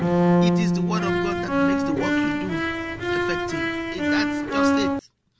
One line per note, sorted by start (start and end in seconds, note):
0.00 0.99 F3
0.99 1.47 F4
1.47 1.97 C#4
2.00 2.49 D4
2.49 2.99 E4
2.99 3.48 F4
3.48 3.98 E4
3.98 4.48 D4
4.49 4.99 C#4